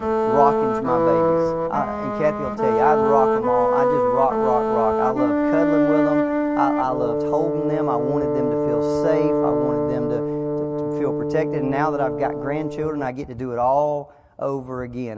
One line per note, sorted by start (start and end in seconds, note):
0.00 0.82 A3
0.83 1.69 E3
1.72 2.56 G#3
2.56 3.41 A3
3.41 4.27 B3
4.29 5.14 A3
5.14 6.85 D4
6.86 13.07 D3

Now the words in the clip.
rocking my babies. I, and Kathy will tell you, I'd rock them all. I just rock, rock, rock. I loved cuddling with them. I, I loved holding them. I wanted them to feel safe. I wanted them to, to, to feel protected. And now that I've got grandchildren, I get to do it all over again.